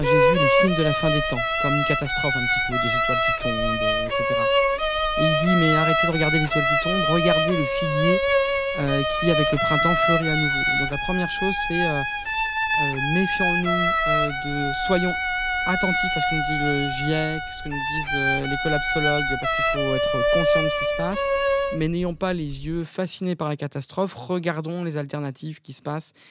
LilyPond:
\new Staff \with { instrumentName = "violin" } { \time 4/4 \tempo 4 = 88 b'8 cis''8 dis''4 e''4 fis''4 | e''4 dis''4 cis''4 dis''4 | e''4 fis''8 e''8 dis''4 cis''4~ | cis''4 dis''4 e''4 fis''4 |
gis''2 a''4 gis''4 | e''4 fis''2.~ | fis''2 a''8 g''8 fis''4~ | fis''8 e''8 d''2 cis''4 | }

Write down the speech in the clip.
à Jésus les signes de la fin des temps, comme une catastrophe un petit peu, des étoiles qui tombent, etc. Et il dit, mais arrêtez de regarder les étoiles qui tombent, regardez le figuier qui, avec le printemps, fleurit à nouveau. Donc la première chose, c'est méfions-nous de, soyons attentif à ce que nous dit le GIEC, ce que nous disent euh, les collapsologues, parce qu'il faut être conscient de ce qui se passe, mais n'ayons pas les yeux fascinés par la catastrophe, regardons les alternatives qui se passent